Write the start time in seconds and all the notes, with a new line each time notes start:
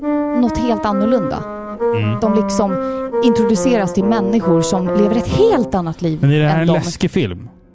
0.00 D4
0.44 D#4
0.90 C4
1.33 G#3
1.78 A#3
2.00 G#3
2.22 G3
2.67 C4
3.11 A#3
3.53 F3
3.99 A#2
4.39 E3
4.83 F3
5.28 C3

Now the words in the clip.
något helt annorlunda. Mm. De liksom introduceras till människor som lever ett helt annat liv Men är det här en de. läskig film?